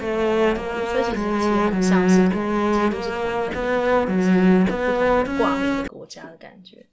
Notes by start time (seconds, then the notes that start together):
0.00 A3
0.56 A#3
1.15 G#3
1.72 F#3
2.33 G#3
2.91 A#3
3.54 B3
4.07 F#3
4.70 B3
5.26 C#4